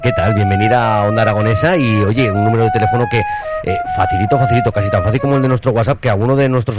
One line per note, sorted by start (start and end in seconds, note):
0.00 0.38 E5
0.38 0.80 F#5
0.80 1.67 D#5
1.68 2.12 C#5
2.14 2.33 D#5
2.33 2.55 F5
2.57 2.99 F#5
2.99 3.42 G#5
3.42 3.63 D#5
3.66 3.83 F5
3.83 4.27 F#5
4.27 4.70 F5
4.72 5.15 D#5
5.16 5.60 C#5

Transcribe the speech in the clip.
¿Qué tal? Bienvenida a Onda Aragonesa y, oye, un número de teléfono que eh, facilito, facilito, casi tan fácil como el de nuestro WhatsApp, que alguno de nuestros